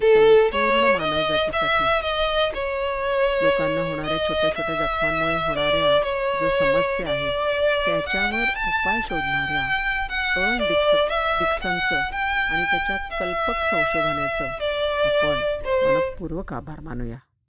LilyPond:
\new Staff \with { instrumentName = "violin" } { \time 4/4 \tempo 4 = 119 a'4 cis''4 dis''4 e''4 | dis''4 cis''2. | dis''4 e''2 d''4 | cis''2 d''2 |
fis''8 g''8 a''4 g''2 | fis''4 d''4 e''4 fis''4 | g''2 e''2~ | e''4 d''2 c''4 | }